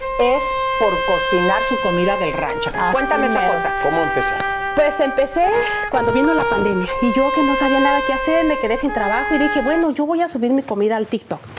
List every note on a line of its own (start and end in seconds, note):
0.00 2.45 C5
2.45 2.70 A#4
2.73 2.95 G#4
2.95 5.41 G4
5.41 5.91 G#4
5.92 6.87 A#4
6.87 8.83 C5
8.87 9.85 G#4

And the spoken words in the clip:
es por cocinar su comida del rancho. Cuéntame esa cosa. ¿Cómo empezar? Pues empecé cuando vino la pandemia y yo que no sabía nada que hacer, me quedé sin trabajo y dije, bueno, yo voy a subir mi comida al TikTok